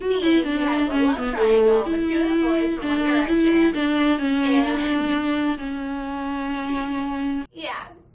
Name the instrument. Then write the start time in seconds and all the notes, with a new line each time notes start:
viola
0.00 F#4
0.22 E4
0.44 D4
0.90 C#4
1.17 B3
1.36 A3
1.86 E4
2.82 D4
3.27 E4
3.73 D4
4.18 C#4
4.64 D4
5.58 C#4